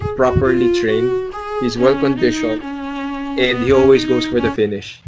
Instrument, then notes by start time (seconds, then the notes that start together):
viola
0.00 G#4
0.23 F#4
0.44 F4
0.86 F#4
1.32 G#4
1.76 C#4
2.16 D#4
2.60 C#4
3.48 B3
3.70 C#4
3.92 D#4
4.36 C#4